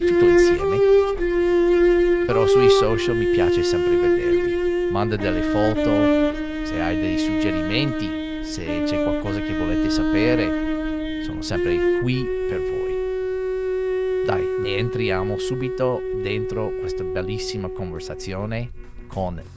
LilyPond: \new Staff \with { instrumentName = "viola" } { \time 4/4 \tempo 4 = 104 f'4 g'4 f'2 | g'4 f'2.~ | f'4 dis'4 d'4 dis'4~ | dis'2. d'4 |
dis'1 | f'4 fis'2.~ | fis'1~ | fis'1 | }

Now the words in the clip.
tutto insieme. Però sui social mi piace sempre vedervi. Manda delle foto, se hai dei suggerimenti, se c'è qualcosa che volete sapere, sono sempre qui per voi. Dai, entriamo subito dentro questa bellissima conversazione con